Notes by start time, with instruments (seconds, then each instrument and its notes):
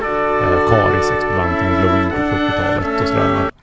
0.00 bassoon D3, cello F#4, trumpet A4, oboe D5
1.41 bassoon C#4, cello E4, oboe E5
2.09 bassoon D4, oboe F#5
2.16 cello D4
2.81 bassoon A3, cello C#4, oboe E5
3.15 trumpet G4